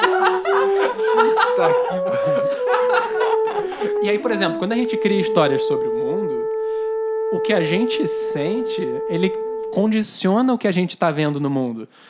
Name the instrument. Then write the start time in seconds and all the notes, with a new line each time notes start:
horn
0.01 F#4
0.43 G4
0.95 A4
1.42 B4
1.87 C#5
2.57 B4
3.06 A4
3.53 G#4
3.61 F#4
3.77 G#4
4.19 E4
4.67 A4